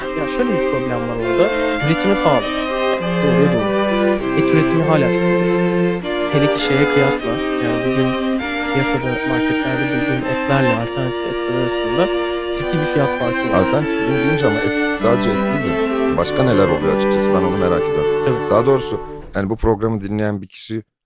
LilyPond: <<
  \new Staff \with { instrumentName = "violin" } { \time 4/4 \tempo 4 = 100 c''2 f''2 | dis''4 d''2 c''4~ | c''2 d''4 f''4 | dis''2 f''4 g''4~ |
g''4 a''4 ais''2~ | ais''4 g''2 a''8 g''8 | fis''4 e''2 d''8 c''8 | b'4 a'2. | }
  \new Staff \with { instrumentName = "violin" } { \time 4/4 g'2 c''4 d''4~ | d''8 c''4. b'4 g'4 | a'2 f'8 g'8 gis'4 | g'2 ais'2~ |
ais'4 c''4 d''2~ | d''2 c''8 ais'8 a'4~ | a'4 b'4 a'8 g'8 fis'4 | g'2 fis'2 | }
  \new Staff \with { instrumentName = "viola" } { \time 4/4 dis'2 f'8 dis'8 d'4 | dis'8 g'8 gis'4 g'8 f'8 e'4 | f'2 d'2 | dis'4 c'4 d'4 dis'4~ |
dis'2 f'2~ | f'2 e'2 | d'4. c'16 b16 c'4 d'4~ | d'1 | }
  \new Staff \with { instrumentName = "cello" } { \time 4/4 c'4. ais8 a4 b4 | c'4 f4 g4 c4 | f2 ais4 b4 | c'2 ais4 dis'4 |
d'4 c'4 ais2~ | ais4 b4 c'4 cis'4 | d'4 g4 a4 d4 | g4 d2. | }
>>